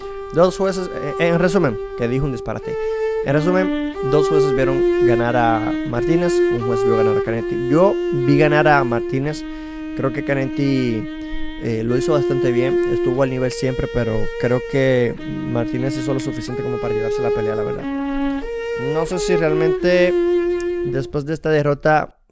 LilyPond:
\new Staff \with { instrumentName = "viola" } { \time 4/4 \tempo 4 = 91 g'1 | a'4 d'4 g'4 f'4 | dis'4 f'4 g'4 f'4~ | f'2 dis'2~ |
dis'2 f'2 | ais'2. dis'4~ | dis'4 gis'2 cis'4 | ais'4 gis'8 fis'8 f'2 | }